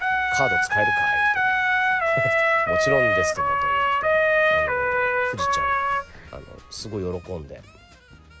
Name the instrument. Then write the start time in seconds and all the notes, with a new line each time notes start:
trumpet
0.00 F#5
0.69 G#5
1.35 F#5
2.00 E5
2.66 D#5
3.36 C#5
4.02 D#5
4.67 B4
5.37 C#5